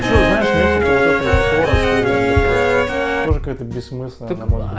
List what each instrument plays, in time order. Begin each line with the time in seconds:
0.00 cello C4, horn D#4, violin D#5, trumpet G#5
0.39 cello G#3, horn G#4, violin C5, trumpet F#5
0.81 cello C#4, violin C#5, trumpet F5
1.21 cello C4, horn A#4, trumpet F#5
1.41 cello A#3
1.63 cello C4, horn G#4, violin D#5, trumpet G#5
1.83 trumpet F#5
2.02 cello C#4, violin C#5, trumpet F5
2.46 cello B3
2.87 cello A#3, horn C#4, trumpet F#5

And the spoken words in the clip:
Еще, знаешь, в Мексике вот эта их ссора с Уильямом Дефо. Тоже какая-то бессмысленная, Так на мой взгляд.